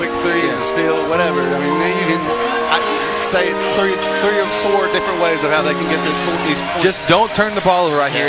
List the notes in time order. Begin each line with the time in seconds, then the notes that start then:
0.00 A#3 C#4 F4 C#5
0.56 D#4 G4
1.11 F3 F4 A4 C5
2.23 A#3 A#4 C#5
2.80 G#3
3.33 G3 D#4 D#5
4.43 G#3 G#4 C5
5.55 F3 C#4 C#5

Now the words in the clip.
two quick threes Yeah. is still whatever I mean you can I, say three three or four different ways of how they can get these points Just don't turn the ball over right here.